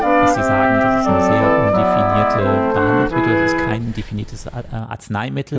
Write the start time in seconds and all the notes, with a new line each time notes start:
0.00 B3 D4 D5 F5
0.32 C4 G4 E5
1.04 F#3 A4 D5
1.37 E3
1.71 F#3 B3 E4
2.09 G#3
2.39 A3 C4 C5
2.74 D4 F#4
3.08 E3 E4 G#4 B4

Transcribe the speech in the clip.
dass sie sagen, das ist eine sehr undefinierte Behandlungsmethode, das ist kein definiertes äh, Arzneimittel